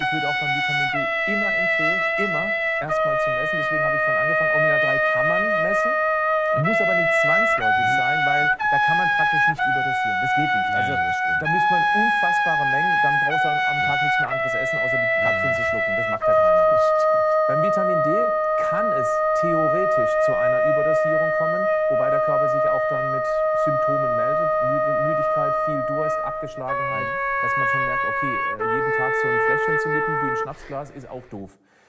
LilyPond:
\new Staff \with { instrumentName = "trumpet" } { \time 4/4 \tempo 4 = 63 fis''4 e''2 dis''4~ | dis''2. e''4 | fis''4 gis''4 fis''2 | gis''2 fis''4 e''4~ |
e''4 dis''2.~ | dis''1~ | dis''1 | cis''2 a'2 | }